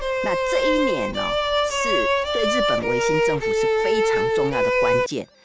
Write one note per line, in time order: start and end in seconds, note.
0.00 1.12 C5
1.14 1.70 D5
1.70 2.24 C#5
2.24 2.80 D5
2.81 3.37 A#4
3.40 4.51 A4
4.51 5.06 B4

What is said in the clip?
那这一年呢，是对日本维新政府是非常重要的关键。